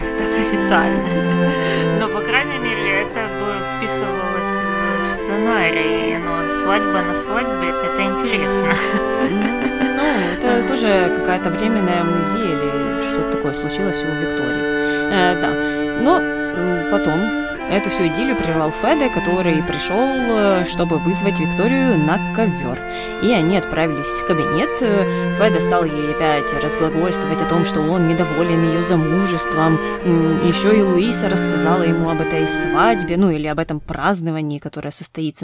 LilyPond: <<
  \new Staff \with { instrumentName = "oboe" } { \time 4/4 \tempo 4 = 58 a'4 c''4 d''4 e''4 | d''4 c''4 d''4 e''4 | d''4 g''4 fis''4 e''4~ | e''4 fis''2. |
f''4 g''4 a''4 g''4 | a''2 f''4 d''4 | c''4 d''4 dis''4 f''8 dis''8 | d''4 dis''4 f''4 g''4 | }
  \new Staff \with { instrumentName = "viola" } { \time 4/4 e'4 a'4. b'8 c''4 | b'4 a'4 g'2~ | g'2 fis'4 b'4 | a'1~ |
a'4 c''2.~ | c''2.~ c''8 ais'8~ | ais'8 a'8 ais'2 c''4 | ais'2 gis'4 g'8 f'8 | }
  \new Staff \with { instrumentName = "cello" } { \time 4/4 c'2 f'4 g'4~ | g'8 f'8 e'4 d'4 c'4 | b8 c'8 d'2. | cis'4 d'2.~ |
d'4 e'4 f'4. e'8 | f'1~ | f'2 g'4 f'4~ | f'4 ais8 c'8 d'4 dis'4 | }
  \new Staff \with { instrumentName = "cello" } { \time 4/4 a8 g8 f8 e8 d4 c4 | g4 a4 b4 c'4 | g8 a8 b4 a4 g4 | a4 d2. |
d'4 c'8 ais8 a8 g16 f16 c'4 | f2 a4 ais4 | f4 ais8 a8 g4 a4 | ais8 gis8 g4 f4 dis4 | }
>>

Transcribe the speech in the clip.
так официально. Но, по крайней мере, это бы вписывалось в сценарий. Но свадьба на свадьбе— это интересно. Ну, это тоже какая-то временная амнезия или что-то такое случилось у Виктории. Э, да. Но потом Эту всю идиллию прервал Феде, который пришел, э, чтобы вызвать Викторию на ковер. И они отправились в кабинет. Феде стал ей опять разглагольствовать о том, что он недоволен ее замужеством. Еще и Луиса рассказала ему об этой свадьбе, ну или об этом праздновании, которое состоится